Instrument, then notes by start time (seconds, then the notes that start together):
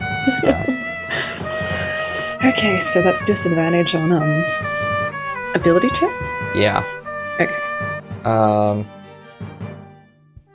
trumpet
0.00 F#5
0.44 E5
1.43 D#5
2.38 E5
2.85 D#5
3.19 C#5
4.19 D#5
4.62 D5
5.11 C#5
5.34 B4
5.61 C#5
6.06 B4
7.05 D5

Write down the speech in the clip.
Yeah. okay. So that's disadvantage on um ability checks. yeah. Okay. Um